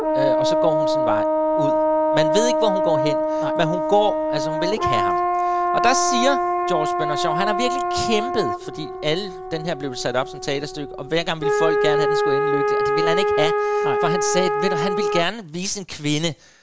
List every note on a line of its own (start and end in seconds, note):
0.00 4.76 D#4
4.78 8.58 F4
8.58 11.41 F#4
11.41 15.22 G#4